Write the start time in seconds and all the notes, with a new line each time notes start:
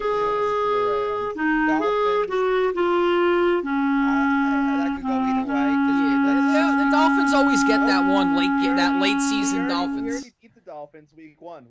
0.00 G#4
1.35 D#4
1.80 G#4
2.27 F#4
2.74 F4
3.62 C#4
5.00 C4
5.44 C#4